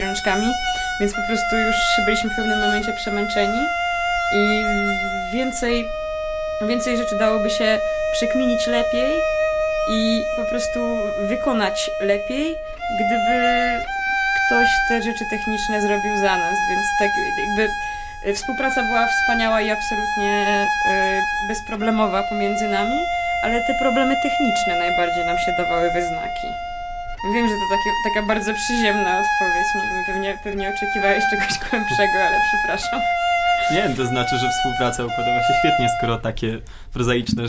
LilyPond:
\new Staff \with { instrumentName = "violin" } { \time 4/4 \tempo 4 = 53 fis''4 f''4 fis''8 f''4.~ | f''4 dis''2.~ | dis''2.~ dis''16 f''8.~ | f''16 g''4 gis''2~ gis''8.~ |
gis''16 g''4 gis''2 f''8.~ | f''1 | ais''4 gis''2 g''4 | gis''4 f''4 fis''4 f''4 | }